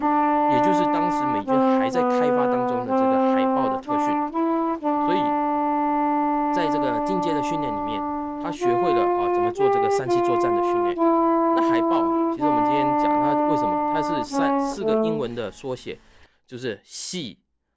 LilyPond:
\new Staff \with { instrumentName = "saxophone" } { \time 4/4 \tempo 4 = 126 d'2. c'4 | b2 c'2 | d'4 e'4 d'2~ | d'1~ |
d'2 f'2 | g'4 f'2 e'4~ | e'2 d'2~ | d'2 cis'4 a4 | }